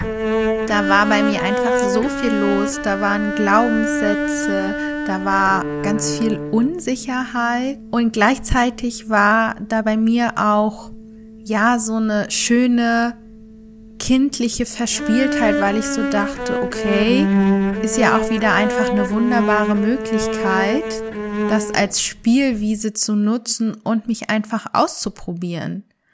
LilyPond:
\new Staff \with { instrumentName = "cello" } { \time 4/4 \tempo 4 = 88 a4 d'8 cis'8 b4 cis'4 | d'1 | d4.~ d16 a2~ a16~ | a1~ |
a1~ | a2 d'4 cis'4 | b8 a8 g4 a4 b4 | gis4 a2 gis4 | }